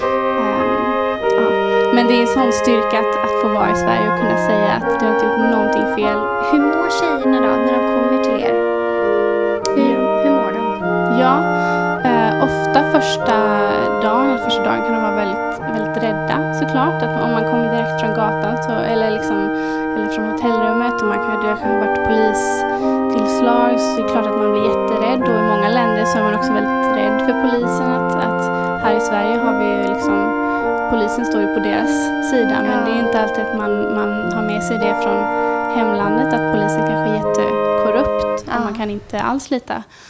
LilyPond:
<<
  \new Staff \with { instrumentName = "clarinet" } { \time 4/4 \tempo 4 = 50 dis''2. gis''4 | g''4 f''4 dis''4 d''4 | dis''4 f''4 g''4 f''4~ | f''4 g''2.~ |
g''4 f''4 g''4 dis''4~ | dis''4 gis''4 g''4 f''4~ | f''2 g''2 | f''2 g''4 dis''4 | }
  \new Staff \with { instrumentName = "saxophone" } { \time 4/4 c''4 ais'4 c''2 | ais'4 gis'8 ais'8 c''4 f'4 | ais'4 gis'4 g'4 c''4 | ais'1~ |
ais'4. gis'8 g'2 | gis'8 ais'8 c''4.~ c''16 ais'16 a'4 | ais'2. c''4~ | c''4 ais'2 c''4 | }
  \new Staff \with { instrumentName = "trombone" } { \time 4/4 g'8 gis'8 ais'4 gis'4 f'8 dis'8 | cis'8 dis'8 f'8 g'8 gis'4 ais'4 | dis'4. d'8 dis'2 | d'4 dis'2.~ |
dis'4 f'4 d'4 dis'4 | c'4 f'4. e'8 c'4 | d'8 dis'8 f'8 d'8 dis'2~ | dis'4 d'4 dis'2 | }
  \new Staff \with { instrumentName = "tuba" } { \time 4/4 c'4 g4 gis4 f4 | ais8 c'8 cis'4 c'4 ais8 gis8 | g4 f4 dis4 gis4 | ais4 dis2. |
dis'4 ais4 b4 c'4 | gis8 g8 f4 c'4 f4 | ais8 c'8 d'8 ais8 dis'8 d'8 c'8 ais8 | gis8 f8 ais4 dis4 gis4 | }
>>